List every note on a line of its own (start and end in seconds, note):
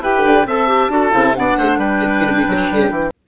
0.00 0.22 E4
0.00 0.45 G4
0.00 0.47 B4
0.00 0.47 G5
0.23 0.46 D4
0.46 0.89 C4
0.46 0.67 A4
0.46 0.91 E5
0.46 1.34 A5
0.67 0.90 G4
0.89 1.11 D4
0.89 1.10 F#4
0.89 1.36 A4
1.10 1.35 C4
1.10 1.33 E4
1.34 1.57 B3
1.34 3.11 D4
1.34 1.58 D5
1.34 1.78 F#5
1.57 1.77 A3
1.57 1.78 C5
1.77 2.44 G3
1.77 3.11 B4
1.77 3.11 G5
2.47 2.69 F#3
2.70 2.90 G3
2.90 3.11 E3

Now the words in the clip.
before. Um, it's it's gonna be the shit.